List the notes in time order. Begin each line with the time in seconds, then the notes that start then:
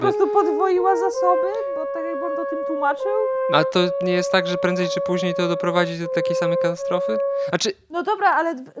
0.00 G#4
0.76 A#4
1.13 C5
1.50 C#5
2.98 C5
3.74 C#5
6.01 C5
6.76 C#5